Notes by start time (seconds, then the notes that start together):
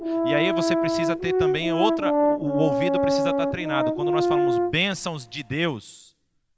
0.00 E4
1.19 F#4
1.60 E4
1.99 D4
2.38 C#4
3.58 D#4
3.95 F4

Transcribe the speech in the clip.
E aí você precisa ter também outra, o ouvido precisa estar treinado. Quando nós falamos bênçãos de Deus,